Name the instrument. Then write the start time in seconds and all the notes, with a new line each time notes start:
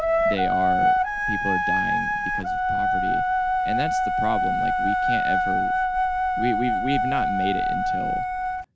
flute
0.00 E5
0.35 F#5
1.03 G#5
2.43 F#5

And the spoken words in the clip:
Mm. They are people are dying because of poverty and that's the problem. Like we can't ever we we we've not made it until